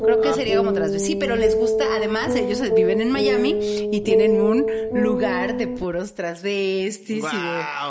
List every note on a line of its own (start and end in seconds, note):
0.00 0.45 A3
0.47 1.36 G3
1.36 2.26 A3
2.26 2.68 B3
2.68 3.13 A3
3.14 4.03 G#3
4.06 4.91 A3
4.91 5.80 B3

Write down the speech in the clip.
Creo que Ah. sería como transvesti. Sí, pero les gusta, además ellos viven en Miami y tienen un lugar de puros transvestis y, de-